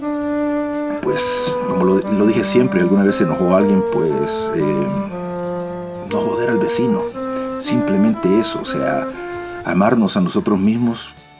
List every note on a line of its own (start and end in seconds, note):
0.00 1.02 D4
1.04 2.02 B3
2.02 3.04 G3
3.05 3.55 C4
3.57 4.07 A#3
4.07 4.58 A3
4.58 5.08 G3
5.08 6.09 F3
6.09 7.10 A#3
7.13 7.64 C4
7.64 8.13 D4
8.13 8.64 E4
8.64 9.13 C4
9.13 9.64 F4